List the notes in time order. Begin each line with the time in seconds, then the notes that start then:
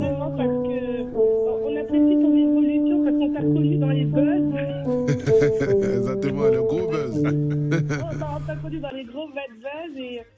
0.00 C#4
0.37 B3
1.14 A3
1.89 D4
3.38 D3
4.12 D4
4.50 C#4
4.85 B3
5.27 A3
5.65 G3
6.38 A3
7.12 D3